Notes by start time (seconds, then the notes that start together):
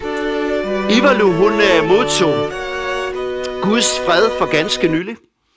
0.00 D4 F#4 A4 D5
0.63 G3 B4
1.25 A3 E4 A4 C#5
1.83 D3 F#4 D5
2.50 A#3 C#5 F#5
3.13 B3 B4 D#5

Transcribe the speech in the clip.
Ivalu, hun øh, modtog Guds fred for ganske nylig.